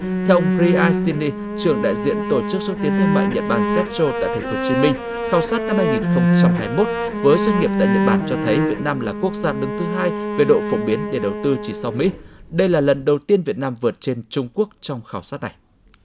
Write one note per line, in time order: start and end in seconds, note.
0.00 1.09 F#3
1.13 2.76 G#3
2.76 3.30 G3
3.33 3.86 G#3
3.86 4.40 A#3
4.42 4.95 C4
4.95 5.48 A#3
5.48 6.01 A3
6.01 6.56 F3
6.60 7.11 A#3
7.11 7.66 G#3
7.66 8.19 G3
8.19 8.74 D#3
8.76 12.03 G#3